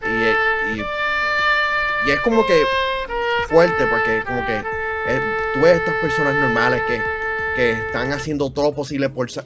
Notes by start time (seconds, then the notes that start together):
0.01 A4
0.77 D5
2.30 C5
3.08 A#4
3.49 A4
4.25 G4
4.63 A4